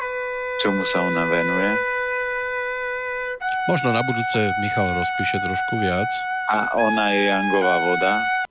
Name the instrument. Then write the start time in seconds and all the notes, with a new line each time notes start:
trumpet
0.00 B4
3.40 F#5
6.77 G#5
7.61 F#5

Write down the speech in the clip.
čomu sa ona venuje. Možno na budúce Michal rozpíše trošku viac a ona je jangová voda